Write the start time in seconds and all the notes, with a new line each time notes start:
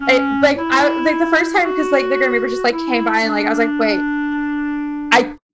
0.00 C#4
0.55 E4
1.60 F#4
2.69 E4
3.20 D4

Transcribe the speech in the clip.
it, like I like the first time because like the Grim Reaper just like came by and like I was like, wait, I